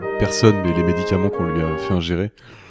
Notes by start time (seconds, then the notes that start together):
0.00 G3 D#4 A#4 D#5
0.64 G#3 G#4 C5
1.31 A#3 C#4 C#5
1.64 G4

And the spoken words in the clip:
personne, mais les médicaments qu'on lui a fait ingérer.